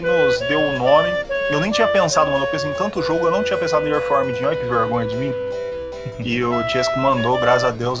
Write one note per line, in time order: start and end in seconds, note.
0.02 0.39 B4
0.39 0.81 C#5
0.84 1.26 D5
1.29 1.70 C#5
1.70 2.10 D5
2.10 2.94 C#5
2.94 6.50 B4
6.50 7.13 E5
7.14 7.31 C#5
7.31 7.73 D5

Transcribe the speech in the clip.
nos deu o nome. Eu nem tinha pensado, mano. Eu pensei em tanto jogo, eu não tinha pensado em Jim. Olha que vergonha de mim. e o Tiesco mandou, graças a Deus,